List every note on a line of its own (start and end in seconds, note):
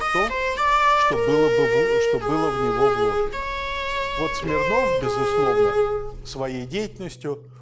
0.00 0.28 D#5
0.29 0.57 C5
0.57 1.12 D5
1.12 2.20 A#4
2.20 3.31 G#4
3.32 4.43 C#5
4.47 5.01 C5
5.01 6.12 G#4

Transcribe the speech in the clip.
то, что было, бы, что было в него вложено. Вот Смирнов, безусловно, своей деятельностью,